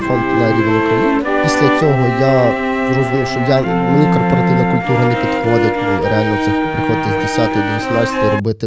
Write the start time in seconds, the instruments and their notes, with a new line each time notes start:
0.00 cello C3, viola E4, saxophone G4, trumpet C5
0.63 cello A3, saxophone A4
1.21 cello B3, viola D4, saxophone G4, trumpet D5
1.82 viola C4, cello C4, trumpet E5
3.03 cello C3
3.62 cello F3, saxophone A4, trumpet F5
4.81 cello A#3, viola D4, saxophone A#4
5.10 cello C4, viola D#4
5.44 cello D4, viola F4
5.74 cello A#3, viola D4
6.00 viola D#4, cello D#4, trumpet G5
6.64 cello D#3
7.21 cello D#4
7.54 cello D4
7.81 cello C4, saxophone C5
8.11 trumpet G#5